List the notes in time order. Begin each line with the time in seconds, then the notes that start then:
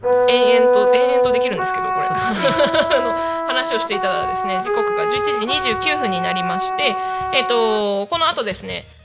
0.02 B3
1.57 F#4
2.35 E4
3.91 F#4
4.65 G#4
5.47 F#4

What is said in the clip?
延々と延々とできるんですけどこれね あの話をしていたらですね時刻が11時29分になりまして、えー、とこの後ですね